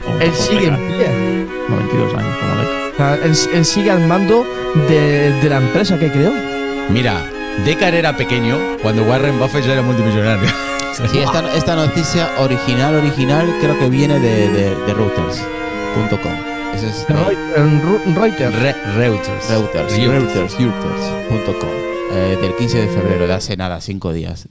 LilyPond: <<
  \new Staff \with { instrumentName = "violin" } { \time 4/4 \tempo 4 = 82 dis''4 cis''4 b'4 e''4 | fis''4 gis''4 dis''4 gis''8 fis''8 | f''4. fis''8 gis''4 fis''4 | gis''2 f''4 dis''4 |
f''4 fis''4 gis''4 ais''4 | dis''4 f''2 g''4~ | g''2. f''4 | dis''2 cis''4 c''4 | }
  \new Staff \with { instrumentName = "violin" } { \time 4/4 b'4 ais'4 fis'4 cis''4 | b'2~ b'8 a'8 gis'4~ | gis'2. ais'4 | gis'4 c''4 cis''4 dis''4 |
cis''2 b'4 ais'8 gis'8 | fis'4 b'4 ais'2~ | ais'2 c''2 | ais'4 c''4. ais'4 a'8 | }
  \new Staff \with { instrumentName = "viola" } { \time 4/4 fis'4. e'8 dis'4 gis'4 | fis'4 e'4 fis'4 dis'4 | cis'2 dis'4 cis'4 | dis'4 gis'2.~ |
gis'4 cis'8 dis'8 f'4 e'4 | dis'2 d'4 dis'4~ | dis'2. f'4 | g'4 f'2. | }
  \new Staff \with { instrumentName = "cello" } { \time 4/4 b4 fis4 b4 cis'4 | dis'4 e'4 b4 c'4 | cis'2 c'4 ais4 | c'4 gis4 cis'4 c'4 |
cis'8 c'8 ais4 gis4 fis4 | b4 ais8 gis8 ais4 dis4~ | dis4 dis'8 d'8 c'8 ais8 gis4 | g4 a4 ais4 f4 | }
>>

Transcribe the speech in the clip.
Él sigue en Deca. Pie. 92 años, como Deca. O sea, él, él sigue al mando de, de la empresa que creó. Mira, Decar era pequeño cuando Warren Buffett ya era multimillonario. Sí, esta, esta noticia original, original, creo que viene de, de, de Reuters.com. Ese es de Reuters. Re- Reuters. Reuters, Reuters, Reuters.com. eh, del 15 de febrero, de hace nada, cinco días.